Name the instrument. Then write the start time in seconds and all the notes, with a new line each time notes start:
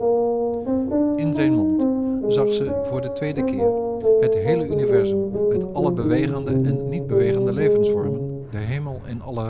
tuba
0.00 A#3
0.66 C4
0.90 D4
1.34 D#4
1.78 C4
2.21 G#3
2.66 C#4
3.37 C4
3.58 A#3
4.02 A3
4.45 A#3
4.69 G#3
4.87 G3
5.33 G#3
5.54 F#3
5.77 F3
6.01 D#3
6.23 C#3
6.47 C3
6.65 C#3
7.11 G3
7.58 G#3
8.00 C#3